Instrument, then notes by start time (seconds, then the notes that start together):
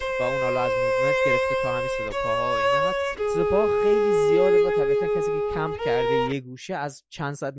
violin
0.00 C5
2.11 C#5
3.17 G#4
5.78 A#4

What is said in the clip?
و اون حالا از movement گرفته تا همین صدا پاها و اینا هست. صدا پاها خیلی زیاده و طبیعتا کسی که کمپ کرده یه گوشه از چند صد